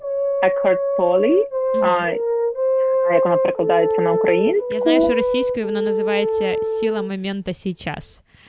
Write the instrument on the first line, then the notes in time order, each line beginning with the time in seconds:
horn
0.00 C#5
1.50 C5
2.04 A#4
2.54 C5
3.55 A4
4.58 B4
5.60 A4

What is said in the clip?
Екхарт Толі. Mm-hmm. А, Я не знаю, як вона перекладається на українську. Я знаю, що російською вона називається Сіла момента сейчас.